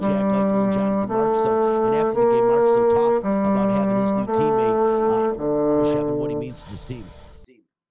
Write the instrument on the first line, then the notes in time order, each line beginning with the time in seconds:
bassoon
0.00 G3
1.08 A3
2.14 A#3
3.22 G3
4.26 A3
5.38 D3